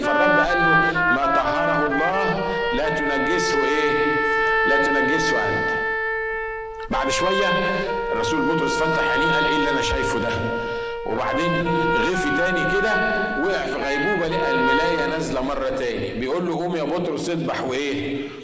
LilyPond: \new Staff \with { instrumentName = "oboe" } { \time 4/4 \tempo 4 = 126 d'4 g'4 f'8 e'8 d'4 | g'8 a'8 ais'4 a'2~ | a'1~ | a'2~ a'8 c''4.~ |
c''8 ais'2.~ ais'8~ | ais'2.~ ais'8 c''8~ | c''8 ais'4 fis'2~ fis'8~ | fis'4 gis'4 ais'2 | }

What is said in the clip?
فالرب قال له ما طهره الله لا تنجسه إيه؟ لا تنجسه أنت. بعد شوية الرسول بطرس فتح عينيه قال إيه اللي أنا شايفه ده؟ وبعدين غفي تاني كده وقع في غيبوبة لقى الملاية نازلة مرة تاني. بيقول له قوم يا بطرس اذبح وإيه؟